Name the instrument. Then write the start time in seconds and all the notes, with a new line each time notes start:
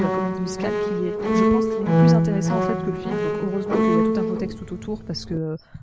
double bass
0.00 F#3
0.62 G#3
1.25 A3
1.87 E3
2.48 F#3
3.09 G#3
3.74 A3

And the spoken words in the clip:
de la comédie musicale qui est, je pense, plus intéressant en fait que le film. Donc heureusement qu'il y a tout un contexte tout autour parce que,